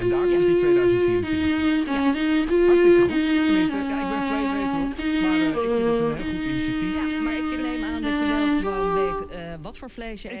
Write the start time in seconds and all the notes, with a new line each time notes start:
0.00 F4
1.22 D#4
1.87 C#4
2.14 D#4
2.49 F4
3.09 D#4
3.69 C#4
4.98 D#4
5.53 A#3
6.19 D#4
8.02 D4
8.63 G4